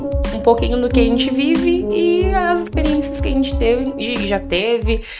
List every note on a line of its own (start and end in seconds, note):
0.00 0.91 C#4
0.91 1.81 C4
1.81 2.74 G#3
2.74 4.58 C#4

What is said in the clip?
um pouquinho do que a gente vive e as experiências que a gente teve já teve